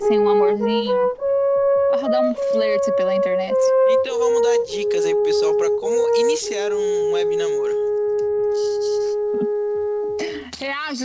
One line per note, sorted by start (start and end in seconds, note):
0.01 0.59 G#4
0.60 0.85 A#4
0.85 1.14 B4
1.18 2.03 C#5
2.03 2.32 D#5
2.35 3.47 C#5
3.47 4.06 C5
4.08 4.66 A#4
4.69 5.81 G#4
5.81 6.39 A#4
6.42 10.46 G#4